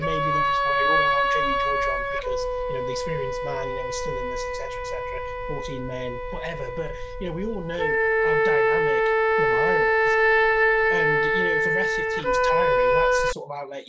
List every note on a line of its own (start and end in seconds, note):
0.00 2.22 C#5
2.22 7.78 B4
7.78 12.22 A4
12.23 13.33 B4